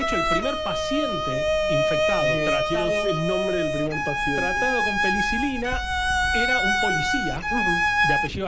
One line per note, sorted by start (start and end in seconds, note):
0.00 0.41 E5
0.41 3.89 D#5
3.91 5.63 G#5
5.63 7.37 F#5
7.42 8.28 G#5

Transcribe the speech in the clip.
hecho, el primer paciente infectado, tratado, el nombre del primer paciente. tratado con penicilina, era un policía de apellido